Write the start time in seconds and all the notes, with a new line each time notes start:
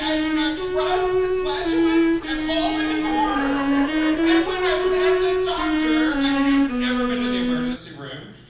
0.01 D#4
0.57 F#4
1.64 E4
2.23 D#4
3.33 C#4
3.87 D#4
4.17 E4
4.44 F#4
5.57 D#4
6.11 C#4
6.69 B3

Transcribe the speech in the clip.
I do not trust flatulence at all anymore. And when I was at the doctor, I've never, never been to the emergency room.